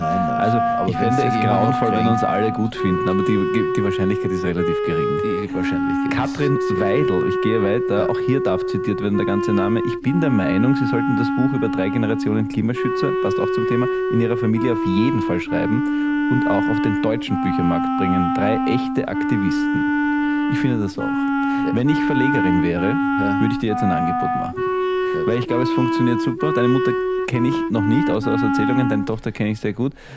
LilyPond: \new Staff \with { instrumentName = "clarinet" } { \time 4/4 \tempo 4 = 66 ais4 b2 fis'4~ | fis'4 gis'4 cis'4 fis'4~ | fis'2 f'4 cis'4~ | cis'2 fis'2 |
e'4 d'2 c'4~ | c'4 d'2 cis'4 | d'4 cis'4 b4 fis'4 | e'4 fis'4 e'8 d'8 cis'4 | }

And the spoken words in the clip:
Nein, also- also, aber ich fände es grauenvoll, wenn uns alle gut finden, aber die, die Wahrscheinlichkeit ist relativ gering. Die Wahrscheinlichkeit. Katrin Weidel, ich gehe weiter, auch hier darf zitiert werden der ganze Name. Ich bin der Meinung, Sie sollten das Buch über drei Generationen Klimaschützer, passt auch zum Thema, in Ihrer Familie auf jeden Fall schreiben und auch auf den deutschen Büchermarkt bringen. Drei echte Aktivisten. Ich finde das auch. Wenn ich Verlegerin wäre, Ja. würde ich dir jetzt ein Angebot machen. Ja. Weil ich glaube, es funktioniert super. Deine Mutter kenne ich noch nicht, außer aus Erzählungen. Deine Tochter kenne ich sehr gut.